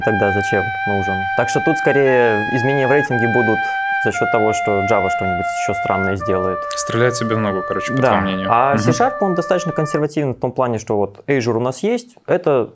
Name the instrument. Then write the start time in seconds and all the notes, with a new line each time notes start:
trumpet
0.00 G5
2.04 G#5
3.10 G5
4.13 F5
6.19 D5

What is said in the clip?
тогда зачем нужен? Так что тут скорее изменения в рейтинге будут за счет того, что Java что-нибудь еще странное сделает. Стреляет себе в ногу, короче, по да. твоему мнению. А C-Sharp, он достаточно консервативный в том плане, что вот Azure у нас есть, это